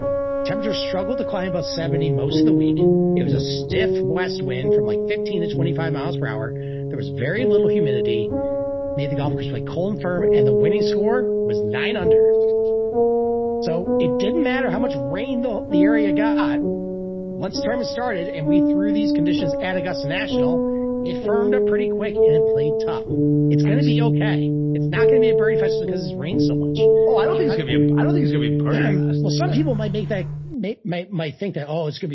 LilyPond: \new Staff \with { instrumentName = "tuba" } { \time 4/4 \tempo 4 = 65 cis'2 cis8 dis8 f8 cis8 | fis4 gis4 cis2 | gis4 cis'4 cis4 gis4~ | gis4 a4 ais4 b4 |
cis'4 d'4 fis4 cis'4 | d'4 cis'4 b4 gis4 | a4 d2 a4 | fis8 d8 a4 d2 | }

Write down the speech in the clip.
Temperature struggled to climb above 70 most of the week. It was Yeah. a stiff west wind from like 15 to 25 miles per hour. There was very little humidity. Made the golf course play cold and firm, and the winning score was nine under. So it didn't matter how much rain the, the area got. Once the tournament started and we threw these conditions at Augusta National, it firmed up pretty quick and it played tough. It's going to be okay. It's not going to be a birdie fest because it's rained so much. Oh, I don't think it's gonna be a. I don't think it's gonna be birdie fest. well, some people might make that may, might might think that oh, it's going to